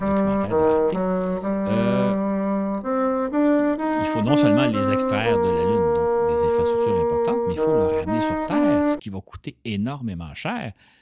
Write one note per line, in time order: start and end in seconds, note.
0.00 0.47 G3
0.49 0.93 D#3
0.93 1.40 F#3
1.42 2.82 G3
2.82 3.30 C4
3.31 3.77 D4
3.77 4.25 D#4
4.25 4.72 D4
4.72 5.19 C4
5.23 7.55 A#3
7.55 8.02 D#3
8.06 8.50 D#4
8.50 8.97 D4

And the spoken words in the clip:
documentaire de Arte, euh, il faut non seulement les extraire de la Lune, donc des infrastructures importantes, mais il faut le ramener sur Terre, ce qui va coûter énormément cher.